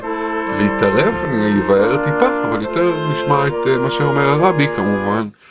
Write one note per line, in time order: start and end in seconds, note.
0.00 0.45 A3
0.00 0.88 E4
0.00 1.76 A4
0.00 1.74 C5
0.45 0.89 G3
0.89 1.74 F3
0.89 1.32 F4
1.32 1.75 D#4
1.74 2.61 A#3
1.74 2.64 D4
1.74 2.62 F4
1.74 2.61 D5
2.62 3.48 A3
2.62 5.20 F4
2.62 3.49 C5
3.48 4.78 A#3
3.48 4.36 A#4
3.48 5.20 D5
4.36 5.20 G#4
4.81 5.20 B3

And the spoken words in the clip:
להתערב, אני אבאר טיפה, אבל יותר נשמע את מה שאומר הרבי, כמובן,